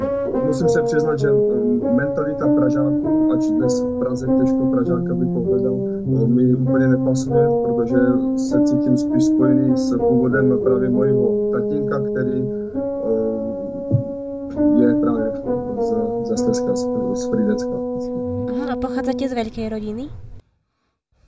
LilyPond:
\new Staff \with { instrumentName = "tuba" } { \time 4/4 \tempo 4 = 99 cis'8 c'8 ais4 gis4 cis'4 | d'4 dis'4 b4 c'4 | f4 g4 c4 c'4 | ais4 c'4 d'4 dis'8 d'8 |
c'8 ais8 gis8 g8 gis2~ | gis4 cis'2. | d'4 cis'8 b8 ais4 b4~ | b1 | }